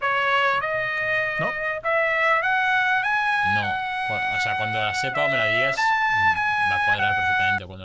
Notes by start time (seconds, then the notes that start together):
0.01 C#5
0.60 D#5
1.83 E5
2.42 F#5
3.03 G#5
3.62 F#5
5.14 E5
5.77 A5
6.35 G#5
6.98 F#5